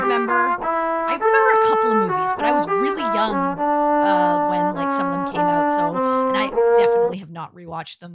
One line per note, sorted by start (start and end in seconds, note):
0.01 0.28 G4
0.28 0.58 F4
0.62 1.20 E4
1.20 2.08 A4
2.08 2.38 F#4
2.39 2.67 D4
2.67 2.97 G4
2.98 3.27 E4
3.30 3.57 C#4
3.57 4.74 D4
4.74 5.34 C#4
5.35 5.92 D4
5.92 6.51 C4
6.53 7.12 A#3